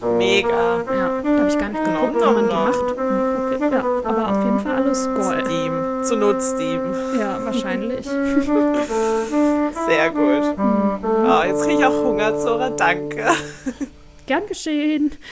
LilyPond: \new Staff \with { instrumentName = "bassoon" } { \time 4/4 \tempo 4 = 142 ais,4 ais4 c'4 d'4 | dis'4 ais4 b4 c'4~ | c'8 d'16 c'16 b8 a8 g4 c'4~ | c'1~ |
c'2. cis'4 | d'4 a4 d'4 e'4 | d'4 g4 a4 d4~ | d1 | }